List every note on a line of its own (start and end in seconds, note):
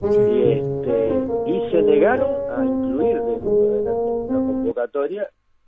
0.02 0.44 G#3
0.44 0.86 C#3
0.86 1.08 C#4
1.09 1.28 C4
1.28 1.70 A#3
1.70 2.13 G#3
2.15 2.55 C#4
2.55 2.98 C4
2.98 3.41 A#3
3.44 3.85 G#3
3.85 4.28 A#3
4.28 4.71 C4